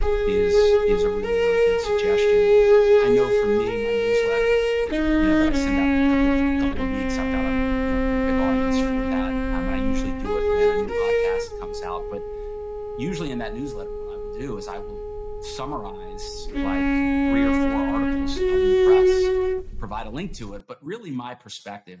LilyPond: \new Staff \with { instrumentName = "viola" } { \time 4/4 \tempo 4 = 98 gis'2 ais'4 gis'4~ | gis'2 ais'2 | dis'4 cis'2 c'4~ | c'1~ |
c'8. gis'4 ais'4 gis'4~ gis'16~ | gis'1~ | gis'2. cis'4~ | cis'2 fis'2 | }